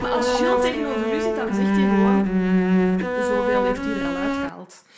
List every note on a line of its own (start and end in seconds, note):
0.00 0.72 B3
0.72 1.47 A3
1.49 2.24 G3
2.24 2.99 F#3
3.02 3.75 B3
3.75 4.49 C#4